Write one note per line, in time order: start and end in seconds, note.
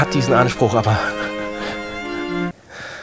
0.00 0.52 F#3
0.00 0.27 F#4
0.00 0.50 A#4
0.00 0.51 C#5
0.27 0.49 F4
0.49 2.28 G#3
0.49 1.99 D#4
0.49 2.03 C5
0.49 1.51 D#5
1.51 2.51 F5
2.00 2.50 D4
2.00 2.51 F4
2.28 2.51 F3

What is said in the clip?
hat diesen Anspruch, aber